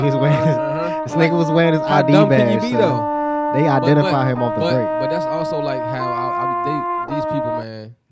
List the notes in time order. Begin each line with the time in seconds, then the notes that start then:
0.00 D#4
1.09 D4
1.62 D#4
2.71 D4
4.36 D#4
5.99 F4
7.09 D#4